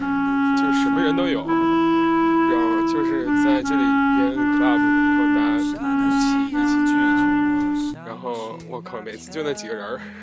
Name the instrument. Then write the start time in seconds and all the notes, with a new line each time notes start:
clarinet
0.00 C#4
1.44 E4
3.23 D4
3.60 C#4
4.33 D4
5.78 C#4
6.50 D4